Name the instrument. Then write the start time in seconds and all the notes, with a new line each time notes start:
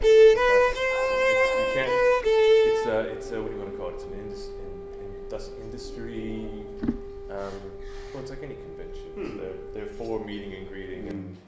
violin
0.02 A4
0.35 B4
0.75 C5
1.85 B4
2.24 A4
2.98 G4